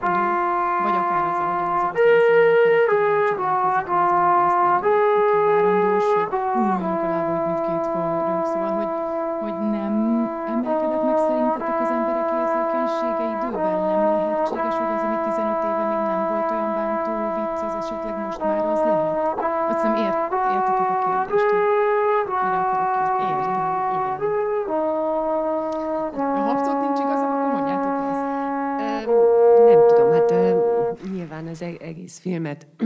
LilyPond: \new Staff \with { instrumentName = "trombone" } { \time 4/4 \tempo 4 = 62 f'2 ais'4 gis'8 fis'8 | f'4 gis'4. fis'8 e'4~ | e'2. dis'4 | e'2 dis'4 e'4~ |
e'2. dis'4 | e'4 fis'4 gis'4 fis'4~ | fis'4 gis'8 dis'4. cis'4~ | cis'2 ais2 | }